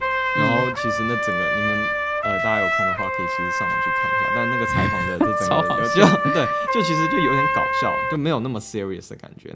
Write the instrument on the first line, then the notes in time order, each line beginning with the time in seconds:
trumpet
0.00 C5
0.75 D5
2.22 E5
2.97 C5
5.21 D5
6.67 C5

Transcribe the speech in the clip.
然后其实那整个你们呃大家有空的话可以其实上网去看一下。但那个采访的这整个 就对，就其实就有点搞笑，就没有那么 serious 的感觉。